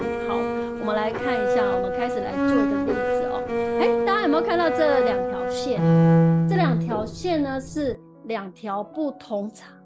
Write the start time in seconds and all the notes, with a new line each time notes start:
0.00 A#3
1.16 B3
2.31 C#4
2.91 B3
3.47 A#3
4.62 B3
5.76 E3